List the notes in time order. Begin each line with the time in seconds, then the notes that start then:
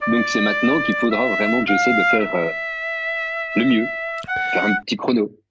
0.00 D5
1.10 E5
1.67 F5
2.19 E5
4.26 F#5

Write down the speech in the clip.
Donc c'est maintenant qu'il faudra vraiment que j'essaie de faire euh, le mieux, faire un petit chrono.